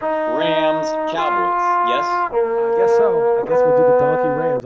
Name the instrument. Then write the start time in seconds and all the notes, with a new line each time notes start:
trombone
0.01 D#4
1.16 F4
2.31 A#3
3.46 B3